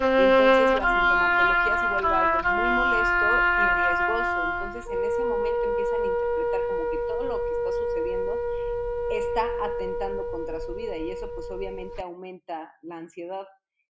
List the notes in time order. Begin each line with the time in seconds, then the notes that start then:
0.00 C4
0.81 F4
2.02 E4
2.43 F4
4.85 A#4